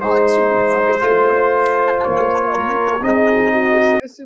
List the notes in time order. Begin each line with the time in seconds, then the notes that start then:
0.00 G#3 D#4 C5
0.99 A3 F4
2.03 A#3 C#5
2.51 A#4
3.01 C4 D#4 G#4 D#5
3.52 F#4